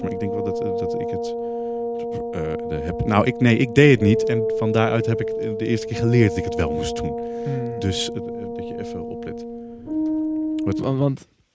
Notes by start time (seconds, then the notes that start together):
0.00 A#3
3.97 A3
5.92 A#3
9.86 D#4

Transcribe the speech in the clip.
Maar ik denk wel dat, dat ik het eh, de heb. Nou, ik, nee, ik deed het niet. En van daaruit heb ik de eerste keer geleerd dat ik het wel moest doen. Hmm. Dus eh, dat je even oplet. Wat, Want, want